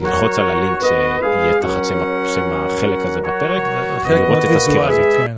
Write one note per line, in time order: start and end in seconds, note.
0.00 0.76 F#3
0.00 1.22 F#4
0.00 0.79 A#4
0.00 0.82 C#5
0.79 1.22 B3
0.79 1.60 B4
0.79 1.21 D#5
1.21 1.61 G#3
1.21 1.62 G#4
1.21 1.61 F5
1.61 4.04 F#3
1.61 3.24 C#4
1.61 4.05 A#4
1.61 3.23 F#5
3.23 4.85 F#4
3.23 4.03 C#5
4.03 4.45 B3
4.03 5.27 B4
4.03 4.85 D#5
4.45 4.85 A#3
4.85 5.27 G#3
4.85 5.26 G#4
4.85 5.27 E5